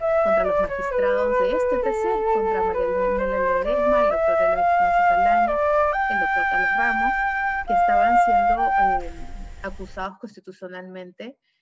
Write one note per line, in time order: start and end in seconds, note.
0.00 0.44 E5
0.44 0.67 D5
0.68 0.91 C#5
0.91 1.82 B4
1.82 2.73 A4
2.73 3.18 B4
3.18 3.63 C5
3.64 4.10 D5
4.10 4.55 E5
4.55 5.47 F5
5.47 5.92 D5
5.92 7.64 G5
7.67 8.56 F5
8.56 9.02 G5